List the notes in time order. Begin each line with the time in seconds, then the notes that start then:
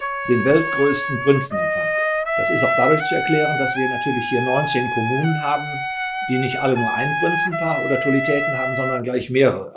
0.00 C#5
1.50 D#5
2.25 E5
3.00 F#5
3.75 G#5
5.23 F#5
6.75 G#5
7.51 E5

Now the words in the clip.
den weltgrößten Prinzenempfang. Das ist auch dadurch zu erklären, dass wir natürlich hier 19 Kommunen haben, die nicht alle nur ein Prinzenpaar oder Tolitäten haben, sondern gleich mehrere.